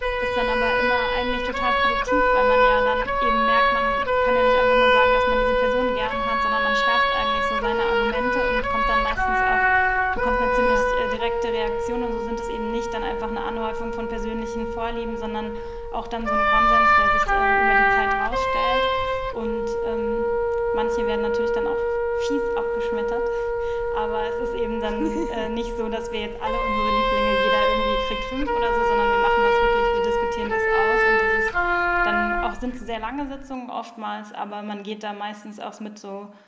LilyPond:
\new Staff \with { instrumentName = "oboe" } { \time 4/4 \tempo 4 = 59 b'4. cis''8 b'4 cis''4 | b'2 cis''4. ais'8 | b'8 cis''8 fis'4 b'4 ais'4~ | ais'1 |
d''4 g'4 c''4 ais'4~ | ais'1~ | ais'2 c''2 | ais'2 a'4 f'4 | }